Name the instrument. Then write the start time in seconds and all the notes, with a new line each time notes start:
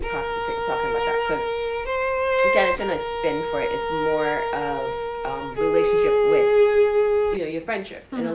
violin
0.02 A#4
1.85 C5
2.78 A#4
5.55 G#4